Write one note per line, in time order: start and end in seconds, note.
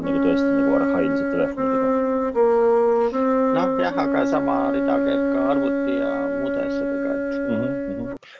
0.00 1.55 C#4
1.55 2.33 C4
2.33 3.11 A#3
3.11 3.88 C4
3.88 8.16 C#4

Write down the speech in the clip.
on nagu tõesti nagu arhailised telefonid juba. noh, jah, aga sama rida käib ka arvuti ja muude asjadega, et mm. -hmm, mm -hmm.